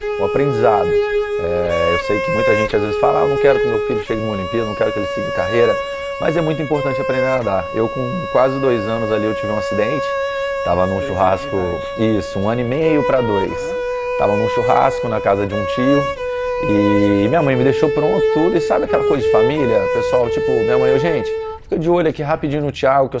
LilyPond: \new Staff \with { instrumentName = "violin" } { \time 4/4 \tempo 4 = 89 gis'2~ gis'8 cis''8 c''4 | gis'2 cis''2~ | cis''2 c''4 cis''4~ | cis''1~ |
cis''2. b'8 ais'8 | b'2. cis''4 | b'2 a'2 | gis'8 a'8 b'4 a'2 | }